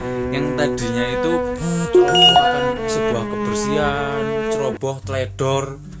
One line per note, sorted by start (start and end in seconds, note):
0.00 0.79 B2
0.80 1.57 B3
1.57 2.36 A#3
2.38 2.76 B3
2.76 3.16 A3
3.16 3.93 G#3
3.93 4.72 A3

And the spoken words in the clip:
Yang tadinya itu ceroboh akan sebuah kebersihan, ceroboh teledor